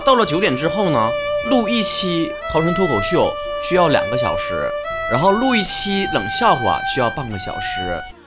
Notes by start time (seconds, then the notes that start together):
0.00 D5
2.41 E5
3.23 D5
4.84 E5
5.26 F#5
5.68 G5
7.30 F#5